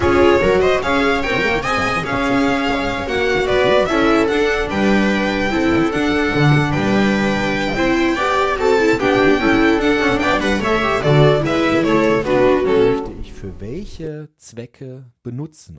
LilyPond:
<<
  \new Staff \with { instrumentName = "violin" } { \time 4/4 \tempo 4 = 147 cis''4. dis''8 f''4 g''4 | gis''4 f''2~ f''8 fis''8~ | fis''8 d''4 e''4 fis''4 g''8~ | g''2~ g''8 fis''4.~ |
fis''8 g''2.~ g''8~ | g''4 a''4 g''2 | fis''4 g''8 fis''8 e''4 d''4 | e''4 cis''4 b'4 a'4 | }
  \new Staff \with { instrumentName = "viola" } { \time 4/4 gis'4 ais'8 c''8 cis''2 | dis''4 cis''2.~ | cis''8 b'4 a'2 b'8~ | b'4. a'2~ a'8~ |
a'8 b'2~ b'8 c''4 | d''4 a'4 g'4 a'4~ | a'4 d''8 b'8 cis''4 a'4 | b'4 a'4 fis'2 | }
  \new Staff \with { instrumentName = "viola" } { \time 4/4 f'4 fis'4 gis'4 ais'4 | gis'2.~ gis'8 fis'8~ | fis'4. e'4 d'4.~ | d'4. e'4 d'4.~ |
d'2. e'4 | g'4 fis'8 e'8 d'4 e'4 | d'2 a'8 g'8 fis'4 | e'2 d'4 cis'4 | }
  \new Staff \with { instrumentName = "double bass" } { \time 4/4 cis'4 fis4 cis'4 c'8 ais8 | c'4 cis'2~ cis'8 ais8~ | ais8 b4 cis'4 d'4 g8~ | g4. c'4 d'4 d8~ |
d8 g2~ g8 c'4 | b4 c'4 b4 cis'4 | d'8 cis'8 b8 g8 a4 d4 | gis4 a4 b4 fis4 | }
>>